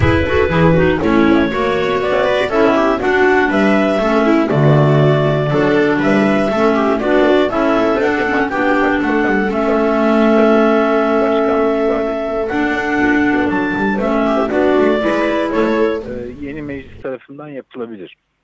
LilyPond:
<<
  \new Staff \with { instrumentName = "clarinet" } { \time 4/4 \tempo 4 = 120 b'2 cis''2 | d''4 e''4 fis''4 e''4~ | e''4 d''2. | e''2 d''4 e''4 |
fis''4 g''4 fis''4 e''4~ | e''1~ | e''4 fis''2 a''4 | e''4 d''2 cis''4 | }
  \new Staff \with { instrumentName = "viola" } { \time 4/4 gis'8 a'8 gis'8 fis'8 e'4 cis''4~ | cis''8 b'8 a'8 g'8 fis'4 b'4 | a'8 e'8 fis'2 a'4 | b'4 a'8 g'8 fis'4 a'4~ |
a'4 g'4 a'2~ | a'1~ | a'1~ | a'8 g'8 fis'4 b'4 a'4 | }
  \new Staff \with { instrumentName = "clarinet" } { \time 4/4 e'8 fis'8 e'8 dis'8 cis'4 fis'4~ | fis'4 e'4 d'2 | cis'4 a2 d'4~ | d'4 cis'4 d'4 e'4 |
d'8 cis'8 d'2 cis'4~ | cis'1~ | cis'4 d'2. | cis'4 d'4 e'2 | }
  \new Staff \with { instrumentName = "double bass" } { \time 4/4 e'4 e4 a4 ais4 | b4 cis'4 d'4 g4 | a4 d2 fis4 | g4 a4 b4 cis'4 |
d'4 b4 a8 g8 a4~ | a1~ | a4 d'2 fis8 g8 | a4 b8 a8 gis4 a4 | }
>>